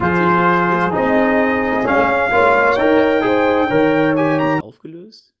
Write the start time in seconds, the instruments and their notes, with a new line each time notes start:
0.00 tuba F3, trombone F4, horn G#4, trumpet C5
0.91 tuba C4, trombone D#4, trumpet D#5
1.84 trombone C#4, tuba C#4, trumpet F5
2.31 tuba A#3, trombone F4, horn C#5
2.75 tuba D#4, trombone A#4, trumpet G5
3.21 trombone G#4, horn C5
3.68 tuba D#3, trombone A#4, horn C#5
4.16 trombone G4, trumpet G#5
4.38 trumpet A#5